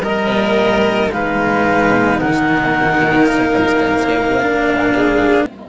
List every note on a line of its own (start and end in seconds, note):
0.00 1.09 G3
0.00 1.11 A#4
0.00 1.12 A#4
0.00 1.11 D#5
1.11 2.20 G#3
1.11 4.39 D#4
1.11 2.19 B4
1.11 2.19 F5
2.19 3.30 D#3
2.19 4.92 A#4
2.19 3.26 F#5
3.26 5.46 A#3
3.26 5.44 F5
4.40 5.46 D4
4.94 5.46 G#4